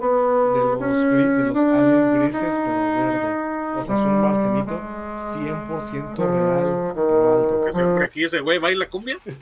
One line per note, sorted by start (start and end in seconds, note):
0.00 0.77 B3
0.79 1.53 C#4
1.53 2.30 D4
2.32 3.86 D#4
3.88 4.65 G3
4.65 6.17 G#3
6.17 6.94 F3
6.94 7.71 D#3
7.73 8.06 F3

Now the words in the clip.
de los, de los aliens grises, pero verde. O sea, es un marcianito 100% real, pero alto. Porque siempre aquí ese güey baila cumbia.